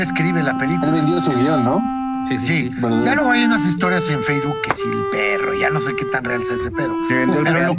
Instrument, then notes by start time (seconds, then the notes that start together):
clarinet
0.00 C4
2.86 D4
3.78 A4
4.77 G4
6.21 F#4
6.70 E4